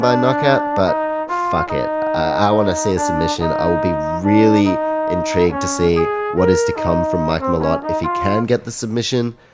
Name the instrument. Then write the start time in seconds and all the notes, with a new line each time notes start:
trombone
0.00 D4
0.86 D#4
1.28 F4
1.68 D#4
2.96 D4
3.40 D#4
4.23 D4
4.64 D#4
5.49 C#4
5.96 G#4
6.37 A#4
6.75 D#4
7.38 C4
7.61 C#4
7.82 D#4
8.03 F4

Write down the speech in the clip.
by knockout, but fuck it. I, I want to see a submission. I will be really intrigued to see what is to come from Mike Malott if he can get the submission.